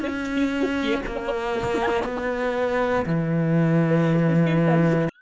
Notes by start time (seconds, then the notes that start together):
0.00 C#4
1.06 A#3
2.03 B3
3.06 E3